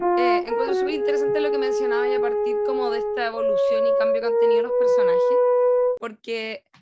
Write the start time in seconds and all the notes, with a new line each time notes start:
0.00 F4
0.47 A#4
0.67 F#4
0.88 G#4
3.33 C#5
4.21 A#4
4.65 B4